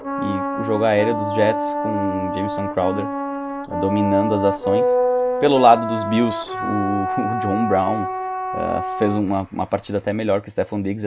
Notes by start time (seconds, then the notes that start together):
0.00 C#4
0.93 D4
2.76 C#4
3.68 D4
4.59 B3
5.54 E4
6.47 F#4